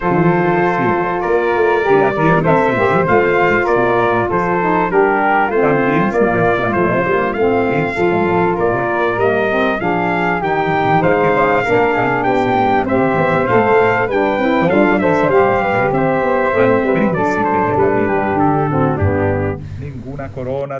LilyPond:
<<
  \new Staff \with { instrumentName = "trumpet" } { \time 4/4 \tempo 4 = 98 c''2 d''2 | e''4 f''4 d''4 c''4 | ais'4 c''4 d''4 c''4 | f''2 d''4 dis''4 |
f''4 g''4 f''2 | g''4 e''4 f''4 g''4 | f''8 e''8 f''4 e''2 | d''8 c''8 b'4 a'4 g'4 | }
  \new Staff \with { instrumentName = "flute" } { \time 4/4 a'2 ais'4. d''8 | c''2 ais'4 a'4 | g'4 f'2.~ | f'4 a'4 ais'2 |
gis'4 g'4 c''4 ais'8 gis'8 | g'4 c''2 b'4 | a'8 c''4 b'8 c''4. b'8 | a'4. g'4 fis'8 d'4 | }
  \new Staff \with { instrumentName = "saxophone" } { \time 4/4 f'2. g'8 ais'8 | a'8 g'8 f'2~ f'8 dis'8 | d'4 c'4 ais4 a8 ais8 | c'4 f'2 ais8 c'8 |
d'4 dis'2 d'4~ | d'4 g'4 a'4 d'8 e'8 | f'8 a'8 g'2 c'4 | d'2~ d'8 c'8 b4 | }
  \new Staff \with { instrumentName = "tuba" } { \time 4/4 f2 ais8 a8 g4 | c'8 ais8 a4 ais4 f4 | g4 a4 ais4 f8 g8 | a4 f4 ais4 g4 |
f4 dis4 gis4 ais4 | b4 c'8 b8 a4 g8 c'8 | d'4 g4 c'8 b8 a8 g8 | fis4 g4 d4 g,4 | }
>>